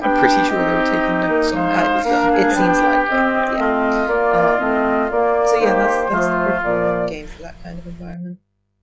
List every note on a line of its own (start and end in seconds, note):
0.00 0.52 B3
0.00 0.53 D4
0.00 1.53 G4
0.00 0.49 G5
0.49 1.28 C4
0.49 2.05 D#4
0.49 1.51 D#5
1.28 1.52 A#3
1.52 2.03 G#3
1.52 2.05 C5
1.52 2.54 F5
2.03 2.54 A#3
2.03 3.07 D4
2.03 2.31 A#4
2.32 2.57 G#4
2.54 3.05 B3
2.54 3.58 G4
2.54 3.05 G5
3.08 3.58 C4
3.08 4.08 C4
3.08 4.08 D#5
3.58 4.06 A3
3.58 5.62 F4
4.06 4.57 A#3
4.06 4.59 A#3
4.06 4.59 D5
4.59 5.10 A3
4.59 5.09 C4
4.59 5.10 D#5
5.10 5.58 A#3
5.10 6.10 A#3
5.10 5.60 D5
5.58 6.09 D#3
5.58 6.11 G4
5.58 6.61 C5
6.10 6.61 F3
6.10 6.61 A3
6.10 7.13 F4
6.62 7.13 A#2
6.62 7.13 F3
6.62 7.14 D5